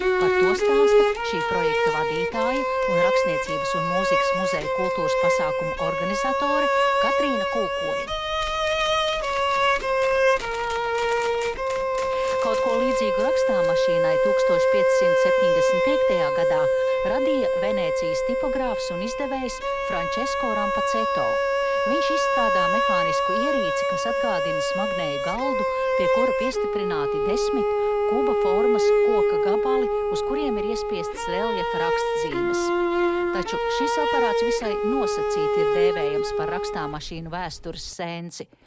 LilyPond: \new Staff \with { instrumentName = "violin" } { \time 4/4 \tempo 4 = 52 fis'8 gis'8 ais'4 c''4 cis''4 | c''4 cis''2 dis''4 | cis''8 c''8 ais'4 c''2~ | c''1~ |
c''4 cis''2.~ | cis''2 c''4 gis'4~ | gis'2. ais'4 | f'4 ais'4 gis'2 | }